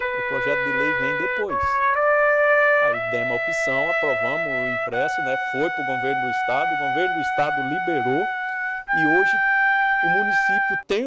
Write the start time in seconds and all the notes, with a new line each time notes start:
0.00 B4
1.48 C#5
1.94 D5
2.93 E5
4.92 F#5
8.87 G5